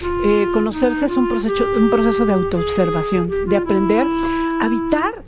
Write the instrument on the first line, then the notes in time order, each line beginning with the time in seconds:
clarinet
0.00 F4
0.70 D#4
1.06 F4
1.45 G4
2.53 G#4
3.28 G4
3.46 F4
3.64 E4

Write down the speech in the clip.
eh, conocerse es un proceso, un proceso de autoobservación, de aprender a habitar